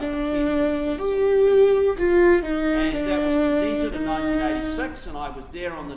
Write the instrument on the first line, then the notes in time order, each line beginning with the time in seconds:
viola
0.00 D4
0.98 G4
1.98 F4
2.42 D#4
2.92 D4
3.93 D#4